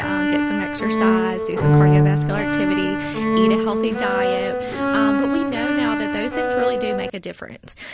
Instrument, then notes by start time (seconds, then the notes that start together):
double bass
0.01 D4
0.79 A3
1.60 D3
2.36 D4
3.14 A3
3.93 B3
4.74 C#4
5.53 D4
6.31 B3